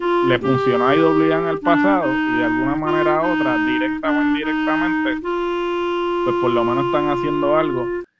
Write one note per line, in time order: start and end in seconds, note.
0.00 0.39 F4
0.41 1.62 G4
1.62 1.99 D4
1.99 2.79 D#4
2.83 3.19 F4
3.19 4.00 D#4
4.03 4.40 D4
4.40 5.21 D#4
5.21 8.03 F4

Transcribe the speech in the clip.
le funcionó a IWA en el pasado y de alguna manera u otra, directa o indirectamente, pues por lo menos están haciendo algo